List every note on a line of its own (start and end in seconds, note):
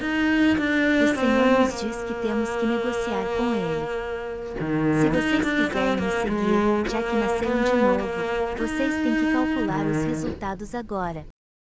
0.00 0.57 D#4
0.57 1.15 D4
1.15 1.70 C4
1.70 4.55 A#3
4.60 5.14 D#3
5.14 5.42 D#4
5.43 5.71 D4
5.73 5.98 C4
5.98 6.26 A#3
6.28 6.85 G#3
6.87 7.43 A#3
7.43 7.99 B3
7.99 8.56 A#3
8.57 9.68 D#4
9.68 10.25 D#3